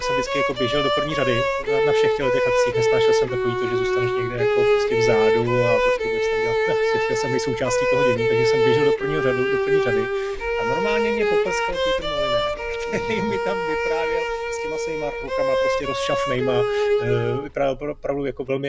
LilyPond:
\new Staff \with { instrumentName = "violin" } { \time 4/4 \tempo 4 = 110 b'8 cis''8 d''4 cis''4 a'4 | b'4 a'4 fis'2 | gis'4 a'4 b'4 a'4~ | a'2 b'4 a'4~ |
a'8 g'2~ g'8 ais'4~ | ais'8 gis'8 ais'8 c''8 d''4 ais'4~ | ais'1 | c''4 cis''4 gis'2 | }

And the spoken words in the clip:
jsem vždycky jako běžel do první řady. Na, na všech těch akcích, nesnášel jsem takový to, že zůstaneš někde jako prostě vzadu a prostě budeš tam dělat, ne, prostě chtěl jsem být součástí toho dění, takže jsem běžel do první řadu, do první řady. A normálně mě poprskal Peter Moliné, který mi tam vyprávěl s těma svýma rukama prostě rozšafnejma, eh, vyprávěl opravdu jako velmi